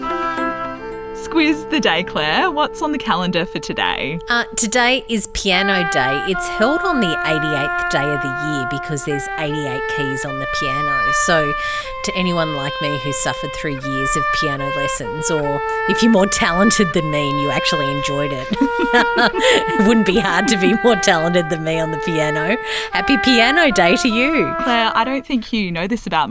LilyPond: \new Staff \with { instrumentName = "oboe" } { \time 4/4 \tempo 4 = 76 e'4 a'2.~ | a'2. g'4 | f'2.~ f'8 g'8 | a'4 d''2 c''4~ |
c''4. d''4 c''8 ais'8 a'8~ | a'8 d''4 c''2 ais'8~ | ais'8 a'4 g'2 a'8~ | a'4 g'4 f'8 e'4. | }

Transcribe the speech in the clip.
Squiz the day, Claire. What's on the calendar for today? Uh, today is Piano Day. It's held on the 88th day of the year because there's 88 keys on the piano. So, to anyone like me who suffered through years of piano lessons, or if you're more talented than me and you actually enjoyed it, it wouldn't be hard to be more talented than me on the piano. Happy Piano Day to you. Claire, I don't think you know this about